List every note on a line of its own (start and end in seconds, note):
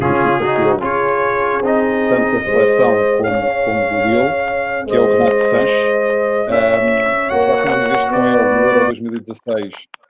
0.00 0.81 C#3
0.00 0.42 C#4
0.00 0.39 F4
0.00 0.77 G#4
0.39 0.80 D#4
0.39 0.79 F#4
0.80 1.60 C#4
0.80 1.61 F4
0.80 2.43 G#4
0.80 1.64 C#5
1.60 2.41 C4
1.60 2.43 D#4
1.60 3.23 D#5
2.43 3.27 G#3
2.43 7.30 G#4
2.43 3.25 C5
3.23 4.85 C#4
3.23 4.86 C#5
3.23 4.85 F5
4.85 6.47 G#3
4.85 6.48 C5
4.85 6.51 D#5
6.48 7.30 C#4
6.48 8.10 C#5
6.48 7.29 E5
7.29 8.09 A#3
7.29 8.91 F#4
7.29 8.10 F#5
8.09 8.90 B3
8.09 8.91 B4
8.09 8.91 D5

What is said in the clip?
de equipa teu, tanto da seleção como, como do Lille, que é o Renato Sanches. Um, já conviveste com ele no Euro 2016.